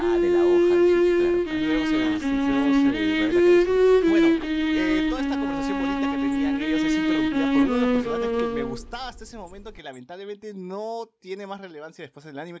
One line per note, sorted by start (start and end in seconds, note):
0.00 1.46 F4
1.46 2.19 D#4
2.21 2.93 C#4
2.93 3.30 D#4
3.30 3.65 F4
3.65 4.02 F#4
4.02 4.38 E4
4.42 5.16 D#4
5.16 6.60 C#4
6.60 7.31 D#4
7.31 7.67 C#4
7.67 8.03 B3
8.04 8.77 A#3